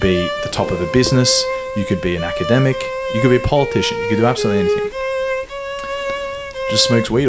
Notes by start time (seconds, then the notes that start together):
0.00 D5
0.54 C5
2.16 D5
2.70 C5
3.55 A#4
4.36 G#4
4.91 C5
5.48 C#5
6.53 C5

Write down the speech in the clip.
be the top of a business, you could be an academic, you could be a politician, you could do absolutely anything. Just smokes weed